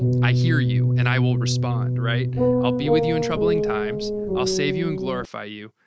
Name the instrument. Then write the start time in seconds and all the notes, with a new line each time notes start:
tuba
0.00 B2
2.37 B3
2.86 A#3
3.35 G#3
4.27 F#3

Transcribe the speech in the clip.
i hear you and i will respond right? I'll be with you in troubling times. I'll save you and glorify you.